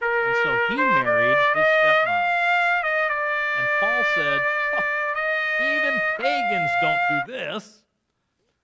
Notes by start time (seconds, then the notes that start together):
0.01 A#4
0.77 C5
1.05 D5
1.54 D#5
2.05 F5
2.83 D#5
3.09 D5
5.14 D#5
6.22 F5